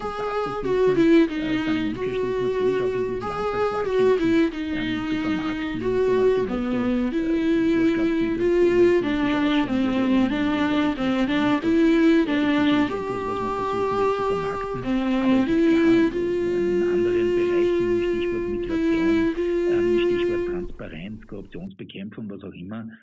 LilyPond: \new Staff \with { instrumentName = "viola" } { \time 4/4 \tempo 4 = 93 gis'4 fis'8 e'8 dis'4 fis'4~ | fis'4 gis'4 fis'8 e'8 dis'4~ | dis'4 fis'4 b4 e'4~ | e'4 f'4 d'4 c'4 |
d'4 c'8 d'8 e'4 d'4 | g'2. c'4 | e'4 f'2.~ | f'4 e'4 f'2 | }